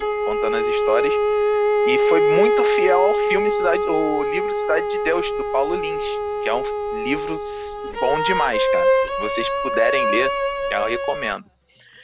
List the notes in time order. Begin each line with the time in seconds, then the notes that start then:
0.00 G#4
7.94 A#4
8.51 C5
9.08 C#5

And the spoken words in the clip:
contando as histórias. E foi muito fiel ao filme Cidade, o livro Cidade de Deus, do Paulo Lins, que é um livro bom demais, cara. Se vocês puderem ler, já recomendo.